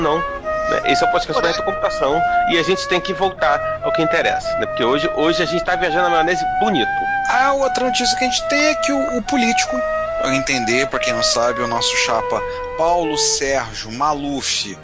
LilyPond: \new Staff \with { instrumentName = "flute" } { \time 4/4 \tempo 4 = 143 cis''4 dis''4 f''4 dis''4~ | dis''4 f''4 cis''2 | dis''4 e''4 fis''8 e''8 dis''4~ | dis''4 e''8 fis''8 g''4 fis''4 |
g''2 fis''2 | e''2 fis''4 dis''4 | e''4 fis''8 e''8 dis''4 cis''4 | b'2. a'4 | }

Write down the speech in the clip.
não. Né? Esse é um podcast Correto. retrocomputação e a gente tem que voltar ao que interessa, né? Porque hoje, hoje a gente tá viajando na maionese bonito. A outra notícia que a gente tem é que o, o político, entender, pra quem não sabe, o nosso chapa Paulo Sérgio Maluf